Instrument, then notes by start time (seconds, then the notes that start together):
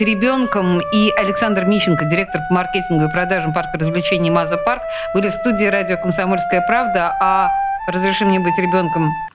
flute
0.00 C#5
0.75 D5
1.49 E5
2.26 F#5
3.80 D5
4.76 E5
6.23 F5
7.02 G5
7.78 A5